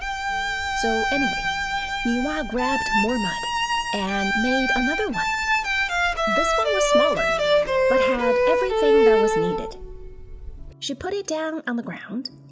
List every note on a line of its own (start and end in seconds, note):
0.00 2.54 G5
2.57 3.08 A5
3.08 4.07 A#5
4.07 5.09 G5
5.13 5.64 A5
5.64 5.89 G5
5.89 6.14 F5
6.16 6.64 E5
6.64 7.15 D5
7.16 7.38 E5
7.38 7.64 D5
7.66 8.17 C5
8.19 8.69 B4
8.69 9.70 A4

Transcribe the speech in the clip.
So, anyway, Nuwa grabbed more mud and made another one. This one was smaller, but had everything that was needed. She put it down on the ground,